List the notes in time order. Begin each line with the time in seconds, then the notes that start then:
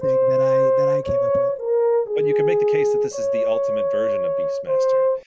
0.00 C5
1.03 C#5
1.58 A#4
2.06 G#4
3.11 C#5
4.66 C5